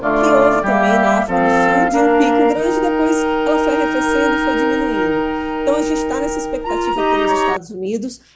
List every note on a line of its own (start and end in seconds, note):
0.00 0.62 D3
0.00 0.63 A3
0.00 0.62 F4
0.00 0.64 D5
0.62 1.25 G3
0.62 1.27 A#3
0.62 1.25 G4
0.62 1.28 E5
1.27 1.91 F3
1.27 1.90 C4
1.27 1.90 A4
1.27 2.54 F5
1.90 2.55 A#3
1.90 2.53 D4
1.90 6.96 A#4
2.54 6.94 D#3
2.54 6.64 D#4
2.54 6.63 G5
6.63 6.94 F4
6.63 7.57 A#5
6.94 7.57 D#4
6.94 7.57 G4
6.94 7.27 D#5
7.27 7.57 C#5